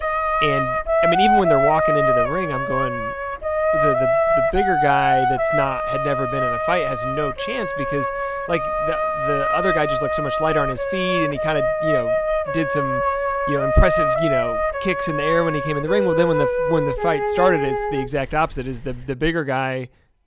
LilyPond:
\new Staff \with { instrumentName = "flute" } { \time 4/4 \tempo 4 = 106 dis''4. e''8 fis''8 e''8 dis''4 | cis''2 dis''4 e''4 | fis''4. e''8 dis''2~ | dis''4 cis''2 dis''4~ |
dis''2. cis''4 | dis''2 cis''2 | dis''4 e''8 dis''8 cis''2 | b'2 gis'2 | }